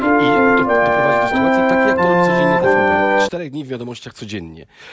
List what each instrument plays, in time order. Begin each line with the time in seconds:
0.00 tuba D4, trombone F4, horn A4, trumpet F5
0.35 tuba C4
0.65 tuba A#3, horn D5, trumpet G5
1.32 tuba C4, trombone E4, horn C5
1.96 tuba F3, trombone F4, trumpet A5
2.28 trombone E4
2.61 tuba G3, trombone D4, trumpet G5
2.98 horn B4